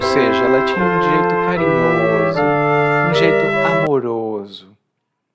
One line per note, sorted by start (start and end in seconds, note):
0.00 0.77 C4
0.00 0.76 E4
0.00 0.78 G4
0.00 1.55 C5
0.78 1.57 F3
0.78 1.56 F4
0.78 1.56 A4
1.55 2.34 E3
1.55 2.34 G4
1.55 1.94 B4
1.55 2.33 E5
1.96 2.33 C#5
2.33 3.12 D3
2.33 3.11 A4
2.33 3.50 D5
2.33 3.14 F5
3.11 3.87 G3
3.11 3.50 A#4
3.11 3.87 E5
3.52 3.87 E4
3.52 3.87 C#5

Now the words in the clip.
seja, ela tinha um jeito carinhoso, um jeito amoroso.